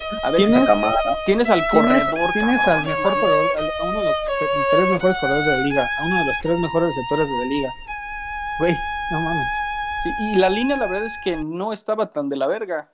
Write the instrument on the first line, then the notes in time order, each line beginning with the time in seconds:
violin
0.00 D#5
1.44 E5
2.15 G#5
2.85 C#5
3.58 D#5
4.28 C#5
4.99 F#5
5.69 G#5
6.44 A#5
7.87 G#5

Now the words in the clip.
A ver, ¿Tienes- Camara, tienes al corredor, tienes cabrón, al mejor corredor, al- a uno de los te- tres mejores corredores de la liga, a uno de los tres mejores receptores de la liga. Güey, no mames. Sí, y la línea la verdad es que no estaba tan de la verga.